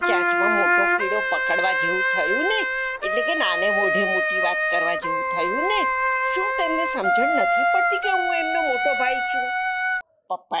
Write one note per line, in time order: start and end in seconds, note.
0.01 0.98 F4
0.98 2.98 C5
3.01 5.01 D#5
5.02 7.02 C5
7.03 8.01 F5
8.01 10.01 F#5